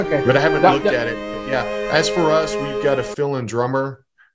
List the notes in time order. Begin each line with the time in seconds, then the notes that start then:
0.00 D#3 D#4 G4 G5
0.78 G#3 C5 D#5
1.60 G#4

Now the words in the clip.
okay. But I haven't no, looked no. at it. But yeah, as for us, we've got a fill-in drummer.